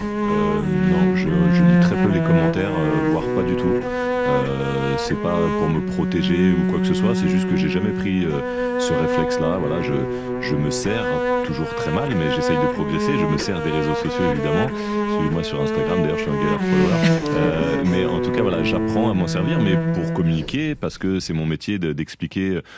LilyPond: \new Staff \with { instrumentName = "cello" } { \time 4/4 \tempo 4 = 94 gis4 fis4 f4 fis16 e8. | dis4 b,4 b4 ais4 | gis4 fis2.~ | fis4 b2 b,4~ |
b,4 b4 ais4 b4 | gis4 ais4 b8 a8 gis4 | a4. gis8 fis8 e8 d8 cis8 | b,4 a,4 e2 | }